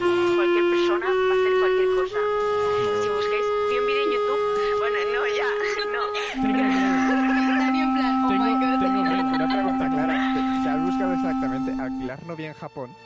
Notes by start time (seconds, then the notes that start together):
0.00 F4
1.02 F#4
2.10 G#4
6.33 C4